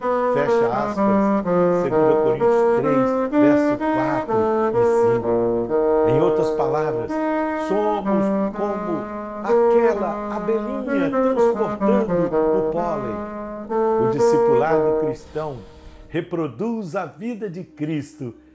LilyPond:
\new Staff \with { instrumentName = "bassoon" } { \time 4/4 \tempo 4 = 127 b4 ais8 gis8 g4 f4 | dis4 ais4 c'4 d'4 | dis'4 a4 ais4 ais,4 | dis2. dis'4~ |
dis'4 g4 gis2 | ais4 gis2 cis'8 c'8 | ais8 gis8 g8 f8 dis4 gis4~ | gis4 a4 ais4 dis4 | }